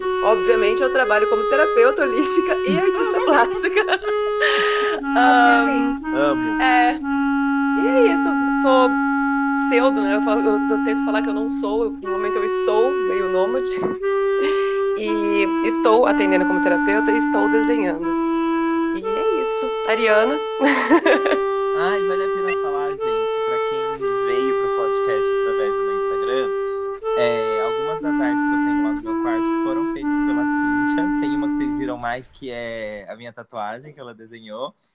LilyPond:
\new Staff \with { instrumentName = "clarinet" } { \time 4/4 \tempo 4 = 60 fis'4 gis'4 fis'2 | gis'4 cis'4 dis'4 cis'4~ | cis'1 | fis'2 g'4 e'4 |
d'2 e'4 a'4~ | a'4 g'2 a'4 | g'2. a'4 | d'4 e'4 d'2 | }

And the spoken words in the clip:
obviamente, eu trabalho como terapeuta holística e artista plástica. Obviamente. Amo. É. E é isso, sou pseudo, né? Eu, falo- eu- eu tento falar que eu não sou, eu- no momento eu estou meio nômade. E estou atendendo como terapeuta e estou desenhando. E é isso. Ariana. E vale a pena falar, gente, para quem veio pro podcast através do meu Instagram, é, algumas das artes que eu tenho lá no meu quarto foram feitas pela Cíntia. Tem uma que vocês viram mais, que é a minha tatuagem que ela desenhou.